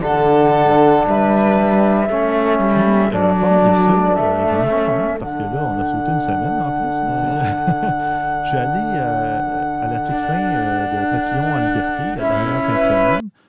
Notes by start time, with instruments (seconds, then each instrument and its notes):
0.00 cello D3, trombone D4, violin A4, flute F#5
1.06 cello G3, violin B4, flute E5
2.07 cello A3, trombone C#4, violin A4
2.59 cello G3
3.11 cello F#3, trombone D4, flute D5
4.15 cello A3, flute E5
4.69 trombone C#4
5.18 cello D3, trombone D4, flute F#5
10.11 cello D4
12.17 cello C#4, trombone E4, flute E5
12.69 violin B4